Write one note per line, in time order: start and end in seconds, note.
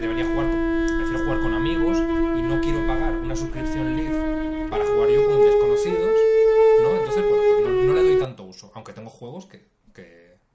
0.00 3.53 E4
3.54 4.71 D#4
4.71 5.89 G#4
5.89 7.06 A4
7.06 7.65 G#4
7.65 8.24 F#4